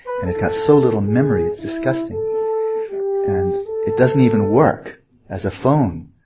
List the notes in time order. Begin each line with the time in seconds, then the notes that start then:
0.05 B4
0.24 A4
1.04 G#4
1.58 E4
2.10 A4
2.88 G4
3.65 A4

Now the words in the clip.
and it's got so little memory, it's disgusting. And it doesn't even work as a phone,